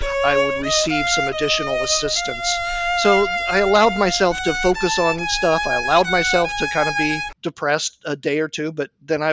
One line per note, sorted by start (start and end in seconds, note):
0.01 0.63 C#5
0.63 0.84 D#5
0.89 1.31 F5
1.31 2.15 D#5
2.15 4.30 F5
4.30 4.73 F#5
4.74 5.17 A5
5.17 6.04 G#5
6.04 6.43 F#5
6.43 7.30 G#5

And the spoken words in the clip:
I would receive some additional assistance. So I allowed myself to focus on stuff. I allowed myself to kind of be depressed a day or two, but then I